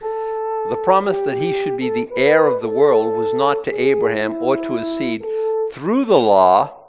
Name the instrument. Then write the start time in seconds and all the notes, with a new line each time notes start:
horn
0.01 A4
1.04 G4
1.80 A4
2.10 B4
2.60 A4
3.66 G#4
4.15 E4
5.20 A4